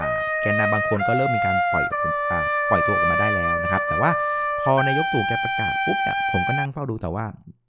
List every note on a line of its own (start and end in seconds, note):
0.00 0.95 D#5
0.98 1.90 F5
1.90 4.76 D5
4.76 6.65 G5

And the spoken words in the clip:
แกนนำบางคนก็เริ่มมีการปล่อยปล่อยตัวออกมาได้แล้วนะครับ แต่ว่าพอนายกตู่แกประกาศปุ๊บเนี่ยผมก็นั่งเฝ้าดูแต่ว่า